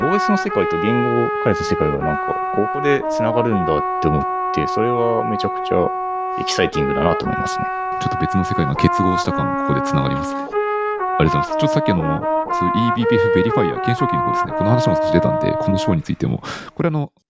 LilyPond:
\new Staff \with { instrumentName = "trombone" } { \time 4/4 \tempo 4 = 120 fis'4 gis'2. | fis'2 dis'4 fis'4~ | fis'1~ | fis'4. gis'4 fis'4.~ |
fis'4. f'4 cis'4.~ | cis'4 gis'4 fis'8 f'8 dis'4 | cis'8 dis'8 f'4 ais'4 gis'8 fis'8 | f'4 dis'2. | }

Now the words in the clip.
OS の世界と言語開発の世界がなんか、ここで繋がるんだって思って、それはめちゃくちゃ エキサイティングだなと思いますね。ちょっと別の世界が結合した感がここでつながりますね。ありがとうございます。ちょっとさっきのも、そういう eBPF ベリファイア、検証機の方ですね。この話も少し出たんで、この章についても、これあの、